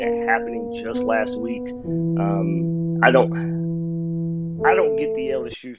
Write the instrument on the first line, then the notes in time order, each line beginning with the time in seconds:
tuba
0.00 A#3
0.92 B3
1.84 E3
4.59 A3